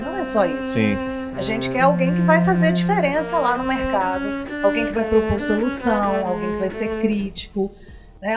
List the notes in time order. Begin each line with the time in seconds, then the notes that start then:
0.00 C4
1.33 C3
1.79 F3
3.13 A#3
3.55 C4
4.02 C#4
4.49 D4
4.94 A3
5.39 D4
5.62 C#4
5.80 B3
6.04 A3
6.25 G#3
6.73 A3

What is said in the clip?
Não é só isso. Sim. A gente quer alguém que vai fazer diferença lá no mercado, alguém que vai propor solução, alguém que vai ser crítico, né?